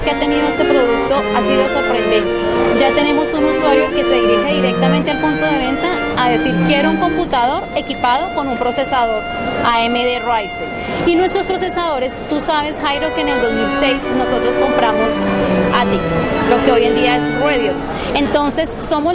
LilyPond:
<<
  \new Staff \with { instrumentName = "violin" } { \time 4/4 \tempo 4 = 107 f''2 dis''4 f''8 dis''8 | d''2 c''4 d''4 | dis''4 g''4 f''4 g''4~ | g''4 f''2.~ |
f''1~ | f''2. fis''4~ | fis''4 d''2. | e''2 fis''2 | }
  \new Staff \with { instrumentName = "violin" } { \time 4/4 ais'4 gis'8 ais'8 c''2 | ais'2 g'8 a'8 ais'4~ | ais'1~ | ais'1~ |
ais'1~ | ais'2. b'4 | cis''4 fis'2 b'4~ | b'4 a'2. | }
  \new Staff \with { instrumentName = "viola" } { \time 4/4 cis'8 dis'8 f'8 g'8 gis'8 fis'8 f'4~ | f'2 dis'4 f'4 | ais4 dis'4. d'8 dis'4~ | dis'4 d'2.~ |
d'1~ | d'1 | cis'4 d'2.~ | d'4 cis'4 d'4 cis'4 | }
  \new Staff \with { instrumentName = "cello" } { \time 4/4 ais8 c'8 cis'4 gis4 a4 | ais2 c'4 ais8 gis8 | fis8 f8 dis4 ais4 dis8 f8 | g8 dis8 ais2.~ |
ais1~ | ais1~ | ais4 b4. a8 g8 fis8 | g8 e8 a4 d2 | }
>>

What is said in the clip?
que ha tenido este producto ha sido sorprendente. Ya tenemos un usuario que se dirige directamente al punto de venta a decir, quiero un computador equipado con un procesador AMD Ryzen. Y nuestros procesadores, tú sabes, Jairo, que en el 2006 nosotros compramos ATI, lo que hoy en día es Radeon. Entonces, somos